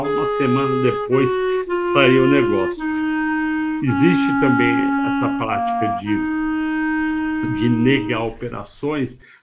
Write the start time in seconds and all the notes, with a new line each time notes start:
0.00 G#4
1.09 F#4
1.66 F4
2.76 D#4
3.83 C#4
5.46 A#3
6.03 D#4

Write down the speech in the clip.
Uma semana depois saiu o negócio. Existe também essa prática de, de negar operações,